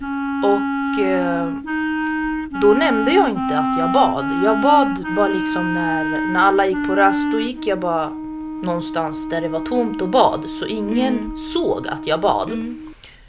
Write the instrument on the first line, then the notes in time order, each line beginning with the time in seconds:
clarinet
0.00 C#4
1.64 D#4
2.50 C#4
3.32 C4
4.16 C#4
5.02 D#4
6.69 D4
7.49 D#4